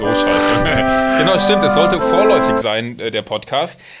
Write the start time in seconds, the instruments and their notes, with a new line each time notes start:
0.00 bassoon B3, clarinet D4, oboe G4, flute D5
0.66 clarinet C4, bassoon C4, flute E5
1.32 bassoon G3, clarinet B3, flute D5
1.65 oboe F4
1.96 bassoon A3, clarinet C4, oboe E4, flute C5